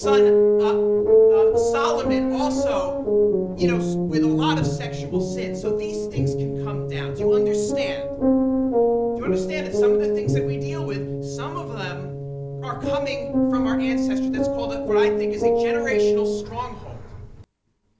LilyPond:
\new Staff \with { instrumentName = "tuba" } { \time 4/4 \tempo 4 = 117 gis2 a4 ais4 | c'4 cis'4 gis8 fis8 f4 | dis4 cis4 fis4 gis4 | cis2 gis4 cis'4 |
c'4 ais4 fis4 gis4 | cis1~ | cis4 cis'4 c'2 | cis'4 gis4 ais4 gis4 | }